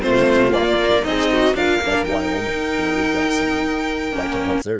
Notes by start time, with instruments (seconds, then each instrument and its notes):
0.00 cello A3, viola C4, violin F4 C5
0.51 viola A#3, cello A#3, violin D5
0.81 viola A#4
1.02 cello C4, violin D#4 D#5, viola G#4
1.32 viola F#4
1.54 cello D4, viola F4, violin A#4 F5
1.81 cello A#3, viola D4
2.04 viola D#4, cello D#4, violin G5
4.12 cello A#3, viola C#4